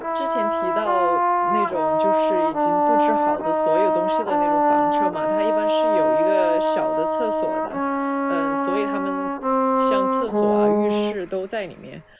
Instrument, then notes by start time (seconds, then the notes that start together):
trombone
0.00 E4
0.86 F4
1.72 D#4
2.53 D4
3.39 D#4
4.29 D4
5.12 D#4
7.70 C#4
9.41 C4
10.31 G#3